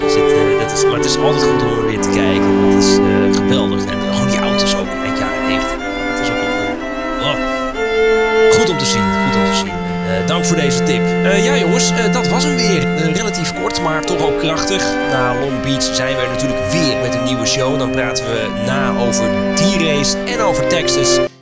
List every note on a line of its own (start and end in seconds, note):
0.00 1.94 D3
0.00 0.97 D4
0.00 0.96 G4
0.00 0.47 A4
0.52 0.97 G4
0.97 1.95 C4
0.97 1.94 F#4
0.97 1.94 A4
1.94 3.89 G2
1.94 4.84 B3
1.94 3.88 D4
1.94 3.86 G4
3.86 4.83 G3
3.86 7.74 G4
3.86 4.83 D5
4.83 5.80 C4
4.83 5.81 C4
4.83 5.77 E5
5.77 6.79 B3
5.77 6.79 D4
5.77 6.74 F5
6.79 7.74 C4
6.79 13.53 C4
6.79 7.74 E5
7.74 8.71 A3
7.74 8.69 A4
7.74 8.68 F5
8.68 9.68 G3
8.68 9.66 A#4
8.68 9.65 E5
9.65 13.54 F3
9.65 13.54 A4
9.65 14.49 F5
13.53 14.51 A#3
13.53 15.47 D4
13.53 14.03 A#4
14.03 14.51 G#4
14.51 15.47 B3
14.51 21.27 G4
14.51 15.48 G5
15.47 16.44 C4
15.47 18.38 C4
15.47 18.35 D#5
16.47 18.40 C3
18.35 20.32 G3
18.35 20.29 B3
18.35 20.29 D5
20.29 21.27 C3
20.29 20.78 D#4
20.29 20.80 C5
20.79 21.27 F4
20.79 21.27 D5